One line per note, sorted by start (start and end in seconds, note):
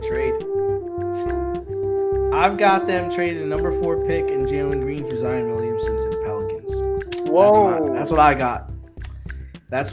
0.00 0.42 A4
0.42 0.80 G4
0.80 1.63 F4
1.66 2.48 G4
2.48 3.31 F4
3.31 4.98 G4
5.00 6.62 A4
6.62 7.04 G4
7.06 7.47 F4
7.47 8.31 E4